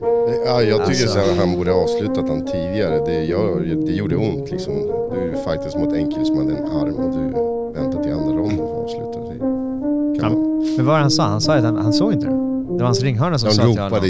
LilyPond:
\new Staff \with { instrumentName = "tuba" } { \time 4/4 \tempo 4 = 147 ais4. gis8 fis4 f4 | ais4 c'4 cis'4 ais4 | f4 dis4 cis4 fis8 gis8 | ais8 b8 cis'4 d'4 dis'4 |
d'16 dis'16 d'8 c'4 ais4 c'8 d'8 | dis'4 ais2 c'4 | d'4 dis'2 dis4 | dis'4 d'4 c'4 f8 g8 | }